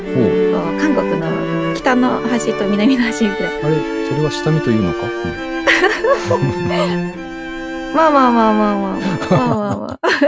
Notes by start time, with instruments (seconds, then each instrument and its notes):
0.00 cello F#3, viola A3, violin D4 A4
0.61 viola G3, cello G3, violin B4
1.21 cello E3, violin E4 C#5
1.78 cello D3, viola A3, violin F#4 D5
2.99 cello D4, viola D4, violin A4 F#5
3.60 cello C#4, viola E4, violin A5
4.19 cello D4, viola F4, violin D5
4.74 cello A#3
4.81 violin G5
5.35 cello C4, viola E4, violin C5
5.66 cello A#3
5.94 cello A3, viola F4, violin A5
6.24 cello G3
6.54 cello F3
7.14 cello C4, viola E4, violin G5
8.90 cello A3, violin A5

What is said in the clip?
こう、韓国の北の端と南の端ぐらい。あれ、それは下見というのか？うん。まあまあまあまあまあまあ。まあまあま